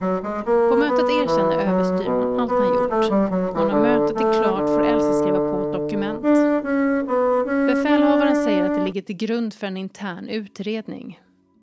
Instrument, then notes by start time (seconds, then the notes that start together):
bassoon
0.00 F#3
0.22 G#3
0.45 A#3
0.86 B3
1.24 E3
1.65 F#3
2.03 B2
2.47 B3
2.89 A3
3.09 G3
3.30 F#3
3.54 E3
3.69 D3
4.15 A3
4.54 D3
6.22 D4
6.62 C#4
7.07 B3
7.44 C#4
7.87 D4